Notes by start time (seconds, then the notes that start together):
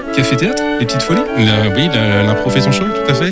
0.00 C#4 E4 A4
0.06 E5
0.44 D4 F#5
0.83 A3 C#4 E5
1.05 B3 D4
1.25 C#4 E4 G5
1.44 A3 C#4
1.64 D4 F#5
1.86 C#4
2.04 B3 B4
2.26 A3
2.45 G3 E5
2.86 A3 C#4 A4
3.08 G4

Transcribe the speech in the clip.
café théâtre, les petites folies. Oui, l'impro fait son show, tout à fait.